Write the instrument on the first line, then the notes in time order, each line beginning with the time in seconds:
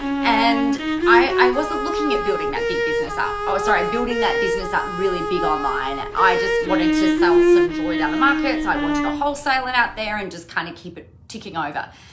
viola
0.00 C#4
0.79 D#4
1.00 F4
1.28 F#4
1.53 G#4
2.55 A#4
3.07 G#4
4.10 A#4
4.59 G#4
6.17 A#4
6.66 D#4
7.17 F4
7.69 D#4
8.73 D4